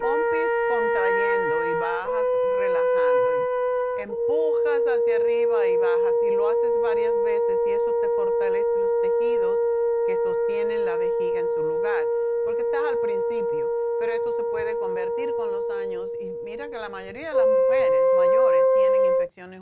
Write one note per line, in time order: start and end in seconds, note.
0.00 2.03 A#4
2.04 4.07 B4
4.08 17.30 A#4
17.32 19.29 C5